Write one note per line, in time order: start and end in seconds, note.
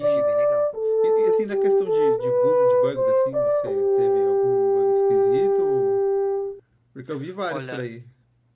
0.00 0.73 D5
0.73 1.46 A4
1.49 1.85 G4
1.85 2.19 A4
2.19 2.92 B4
2.94 3.31 C5
3.33 3.66 D5
3.66 6.58 G4